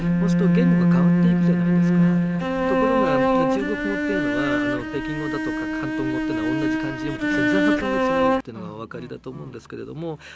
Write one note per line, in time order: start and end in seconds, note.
0.00 2.40 F3
2.40 3.59 C4
3.59 4.79 D4
4.80 7.19 D#4
7.19 7.79 D4
7.81 8.41 C4